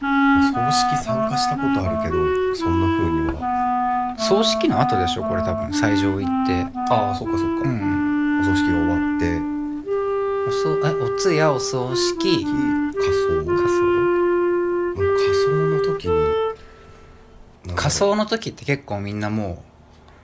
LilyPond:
\new Staff \with { instrumentName = "clarinet" } { \time 4/4 \tempo 4 = 116 cis'4 b4 a8 b8 cis'8 a8 | fis'4 e'4. b4. | a4 b4 a4 d'4 | c'4 b4 e'4 d'4~ |
d'2. g'4~ | g'2. f'8 e'8 | d'4 g'4 f'2~ | f'4 g'2 a'4 | }